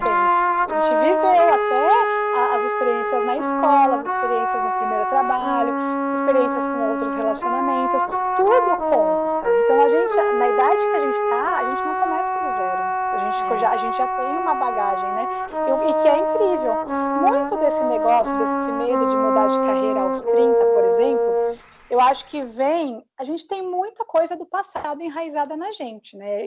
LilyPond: \new Staff \with { instrumentName = "trombone" } { \time 4/4 \tempo 4 = 89 f'4 dis'4 gis'2~ | gis'4 cis'4 fis'2 | cis'2. f'4 | fis'8 f'8 dis'4 ais'4 gis'4~ |
gis'4 fis'2.~ | fis'2. dis'4~ | dis'4 cis'4 dis'4 cis'4 | c'2 ais2 | }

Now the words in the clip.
tem. A gente viveu até as experiências na escola, as experiências no primeiro trabalho, experiências com outros relacionamentos, tudo conta. Então, a gente, na idade que a gente está, a gente não começa do zero. A gente, é. já, a gente já tem uma bagagem, né? E, e, que é incrível. Muito desse negócio, desse medo de mudar de carreira aos 30, por exemplo, eu acho que vem, a gente tem muita coisa do passado enraizada na gente, né?